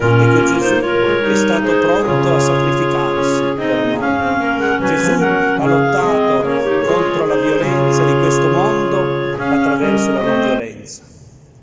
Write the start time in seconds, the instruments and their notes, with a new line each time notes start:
0.00 double bass A#2, clarinet C#4 F4 A#4
0.40 double bass A#3
0.61 clarinet D#4 C5
0.81 clarinet F4 A#4 C#5
1.05 double bass G#3
1.21 double bass G3, clarinet D#4
1.62 double bass G#3, clarinet G#4 C5
2.04 double bass C#3, clarinet F4 C#5
3.16 double bass C#4
3.56 double bass C4, clarinet D#4 D#5
3.99 clarinet C#4 F5, double bass C#4
4.20 double bass C4
4.39 double bass A#3, clarinet A#4
4.59 double bass G#3, clarinet F#5
4.79 double bass F#3, clarinet B4 G#5
5.02 double bass F3
5.18 double bass F#3, clarinet A#4 F#5
5.58 double bass C#3, clarinet G#4
5.64 clarinet F5
6.01 double bass G#3, clarinet C4 D#5
6.41 double bass A#3, clarinet C#4 C#5
6.62 clarinet D#4 G4
6.84 double bass G#3, clarinet F4 G#4
7.25 clarinet D#4 C5
7.62 double bass C#3, clarinet F4 C#5
9.38 double bass C#4, clarinet C#4 F5
9.79 double bass G3, clarinet A#4 D#5
10.22 double bass A3, clarinet C4 C5